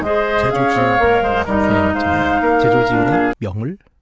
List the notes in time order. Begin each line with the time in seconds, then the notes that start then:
0.00 G#3 G#4 C5 D#5
0.50 C#4 C#5 F5
0.74 C4
0.99 A#3 A#4
1.21 G#3 C5
1.45 G3 D#4 A#4 D#5
1.94 G#3 C5 F5
2.40 A#3 A#4
2.87 A#2 D4
3.10 G#4